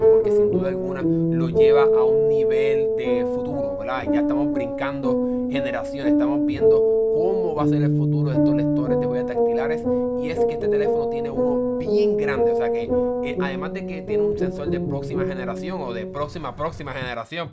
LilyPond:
\new Staff \with { instrumentName = "tuba" } { \time 4/4 \tempo 4 = 119 a8 gis8 fis4 e4 a4~ | a2 b4 cis'4 | d'4 cis'4 b4 cis'4 | d'4 a2 d4~ |
d8 d'4 b4 ais4 b8~ | b8 ais8 gis8 ais4 b4 gis8~ | gis8 ais4 b4 fis4. | gis8 fis8 f8 cis8 fis2 | }